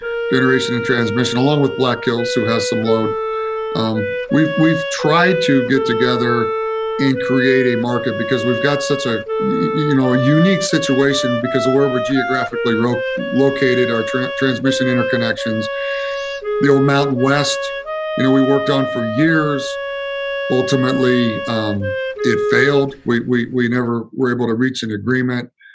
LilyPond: \new Staff \with { instrumentName = "clarinet" } { \time 4/4 \tempo 4 = 84 ais'2. b'4 | a'4. b'8 cis''4 b'4 | a'2 b'4 cis''4~ | cis''4 a'4 d''4 cis''8 d''8 |
e''8 dis''8 f''8 ais'8 c''8 cis''4.~ | cis''8 c''4 cis''4. gis'4 | cis''4 dis''2 cis''4~ | cis''2~ cis''8 c''8 gis'4 | }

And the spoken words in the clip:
Generation and Transmission, along with Black Hills, who has some load. Um, we've we've tried to get together and create a market because we've got such a you know a unique situation because of where we're geographically ro- located our tra- transmission interconnections the old mountain west you know we worked on for years ultimately um, it failed we, we we never were able to reach an agreement